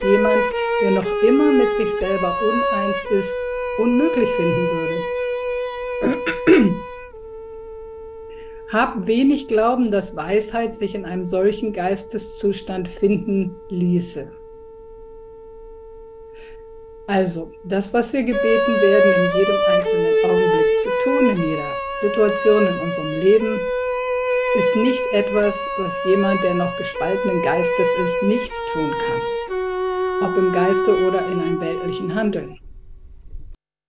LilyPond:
\new Staff \with { instrumentName = "violin" } { \time 4/4 \tempo 4 = 59 b'8 ais'8 gis'4 cis''4 b'4~ | b'2. a'4~ | a'1~ | a'1~ |
a'2 cis''4 d''8 a'8~ | a'8 b'8 cis''2 b'4~ | b'4 cis''4. b'4. | ais'4 fis'2. | }